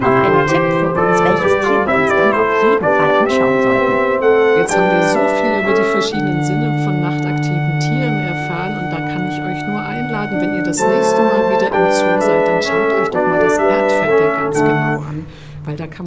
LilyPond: <<
  \new Staff \with { instrumentName = "trumpet" } { \time 4/4 \tempo 4 = 128 c''2 d''2 | e''8 d''8 c''4 d''4 e''4~ | e''4 fis''4 g''4 e''4~ | e''4 fis''2.~ |
fis''1~ | fis''2. a''4~ | a''4 g''4 e''2 | d''4 e''2 fis''4 | }
  \new Staff \with { instrumentName = "horn" } { \time 4/4 g'4 c''2 b'8 a'8 | g'4 a'4 g'2~ | g'4 a'4 b'2 | a'1~ |
a'1~ | a'2. c''4~ | c''4 b'2 a'8 g'8 | fis'4 b'4 a'2 | }
  \new Staff \with { instrumentName = "trombone" } { \time 4/4 e'8. f'16 g'4 a'4 g'8 f'8 | e'2 d'4 c'4~ | c'2 d'2 | cis'4 d'2.~ |
d'1~ | d'2. a4~ | a4 d'2 cis'4 | d'2 cis'4 a4 | }
  \new Staff \with { instrumentName = "tuba" } { \time 4/4 c8 d8 e4 f4 g4 | c'8 b8 a4 b4 c'4 | b4 a4 g2 | a4 d2.~ |
d1~ | d2 d'4 fis4~ | fis4 g4 gis4 a4 | b8 a8 g4 a4 d4 | }
>>